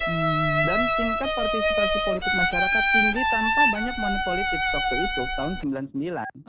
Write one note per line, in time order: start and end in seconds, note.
0.00 1.23 E5
1.23 2.17 D#5
2.21 2.52 F#5
2.52 3.14 G5
3.15 3.74 A5
3.74 5.62 F#5